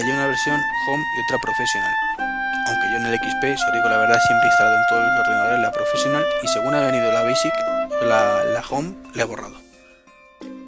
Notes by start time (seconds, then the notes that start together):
0.00 A5
0.71 A#5
1.44 A5
2.17 G5
3.58 F5
5.71 D5
6.44 E5
7.89 D5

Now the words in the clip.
haya una versión home y otra profesional. Aunque yo en el XP, si os digo la verdad, siempre he instalado en todos los ordenadores la profesional y según ha venido la basic, la, la home le ha borrado.